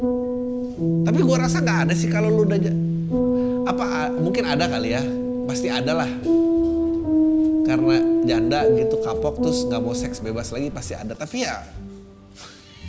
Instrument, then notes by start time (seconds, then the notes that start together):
tuba
0.00 B3
0.77 E3
3.11 B3
6.25 E4
7.03 D#4
7.80 E4
8.59 A3
9.37 B3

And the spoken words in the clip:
tapi gue rasa nggak ada sih kalau lu udah apa mungkin ada kali ya pasti ada lah. Karena janda gitu kapok terus nggak mau seks bebas lagi pasti ada. Tapi ya